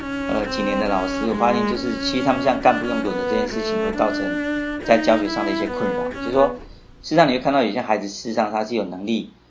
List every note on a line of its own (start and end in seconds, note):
0.00 0.43 C#4
0.45 0.86 C4
0.86 1.30 C#4
1.31 1.75 G#3
1.75 2.62 C#4
2.63 2.84 D4
2.84 3.05 C#4
3.05 3.49 B3
3.51 3.93 A3
3.93 4.80 D4
4.83 5.25 D#4
5.25 5.66 E4
5.66 6.10 B3
6.14 6.33 C#4
6.33 6.55 B3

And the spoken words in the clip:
呃几年的老师，我发现就是其实他们像干部用轮的这件事情，会造成在教学上的一些困扰，就是说。事实上，你会看到有些孩子，事实上他是有能力